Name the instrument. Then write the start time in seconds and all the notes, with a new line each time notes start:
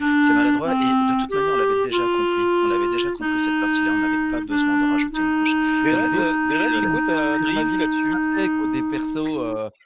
clarinet
0.00 D4
0.64 C4
1.28 G4
1.89 F4
3.18 D#4
4.47 D4
5.10 D#4